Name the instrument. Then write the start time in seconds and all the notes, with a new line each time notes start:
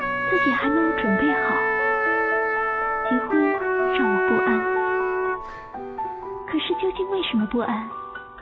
trumpet
0.00 C#5
0.62 A4
3.30 G4
3.61 F#4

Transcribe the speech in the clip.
自己还没有准备好，结婚让我不安。可是究竟为什么不安，